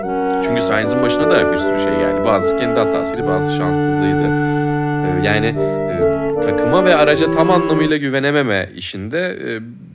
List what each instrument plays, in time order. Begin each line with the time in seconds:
0.00 tuba F#3, clarinet C#4, horn A#4, flute F#5
0.43 flute E5
0.81 tuba B3, clarinet D4, horn F#4, flute D5
1.21 tuba A3
1.58 tuba G3, horn B4, flute E5
2.38 tuba A3, clarinet C#4, horn A4
3.15 tuba D3, clarinet D4, flute F#5
5.52 tuba G3, horn A#4, flute E5
5.93 tuba A3, clarinet C#4, horn A4
6.34 tuba A#3, clarinet D4, flute D5
6.75 horn G4
7.11 tuba E3, clarinet E4, flute C#5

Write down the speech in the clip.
Çünkü Sainz'ın başına da bir sürü şey geldi. Bazı kendi hatasıydı bazı şanssızlığıydı. E, yani e, takıma ve araca tam anlamıyla güvenememe işinde e,